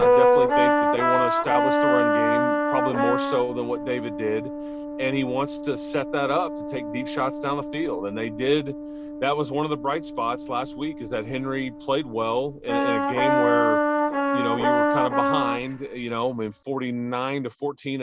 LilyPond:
\new Staff \with { instrumentName = "trombone" } { \time 4/4 \tempo 4 = 123 b4 d'4 e'4 d'4~ | d'2 cis'4 d'4~ | d'1~ | d'1~ |
d'1~ | d'1~ | d'2 cis'4 d'4~ | d'4 cis'4 d'4 cis'4 | }